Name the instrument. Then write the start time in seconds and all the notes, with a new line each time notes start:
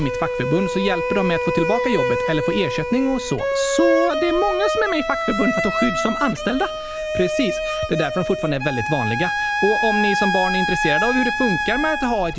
violin
0.00 B4
3.38 C#5
4.09 D#5
4.84 E5
6.36 D#5
8.59 G#5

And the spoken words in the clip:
mitt fackförbund så hjälper de mig att få tillbaka jobbet eller få ersättning och så. Så det är många som är med i fackförbund för att ha skydd som anställda? Precis. Det är därför de fortfarande är väldigt vanliga. Och om ni som barn är intresserade av hur det funkar med att ha ett